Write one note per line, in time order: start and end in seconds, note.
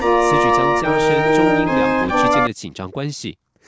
0.00 0.82 A#3
0.00 0.82 F4
0.00 0.84 D5
0.00 0.83 A#5
0.82 1.24 D#3
0.82 2.07 D#4
0.82 1.66 A#4
0.82 1.66 G5
1.25 1.45 D#4
1.45 1.66 D4
1.66 2.11 C4
1.66 2.08 C5
1.66 2.07 G#5
2.08 2.47 B3
2.08 2.47 D4
2.08 2.47 D5
2.08 2.29 G5
2.32 2.47 F5